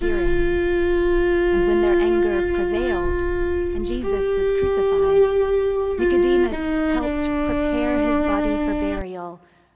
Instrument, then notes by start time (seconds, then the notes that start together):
viola
0.01 F4
4.03 G4
5.98 F4
6.51 D#4
7.00 D4